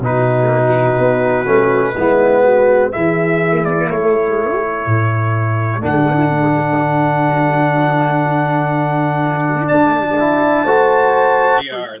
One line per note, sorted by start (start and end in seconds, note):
0.00 0.97 B2
0.00 1.45 D#4
0.00 1.94 F#4
0.00 2.92 B4
0.99 1.45 B3
1.45 1.94 A3
1.45 1.94 C#4
1.94 2.93 G#3
1.94 2.92 B3
1.94 2.43 E4
2.43 2.91 F#4
2.92 3.89 E3
2.92 5.81 E4
2.92 3.87 G#4
2.92 3.64 E5
3.64 3.89 D5
3.87 4.86 A3
3.87 9.67 A4
3.87 5.83 C#5
4.86 5.82 A2
5.81 9.71 D3
5.81 10.16 D4
5.81 9.68 F#5
9.67 10.64 D4
9.67 10.64 D5
9.67 11.61 A5
10.19 10.66 E4
10.64 11.61 A3
10.64 11.61 F#4
10.64 11.61 C5